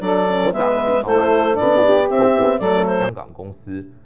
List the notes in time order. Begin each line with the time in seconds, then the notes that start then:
0.00 F#3 D4 A4 D5
0.28 C#4
0.52 G#3 B3 B4 E5
1.04 A3 E4 A4 C5
1.54 B3 D4 D5
1.81 G4
2.09 C4 E5
2.34 B3
2.58 F#3 A3 A4 D5
2.86 C5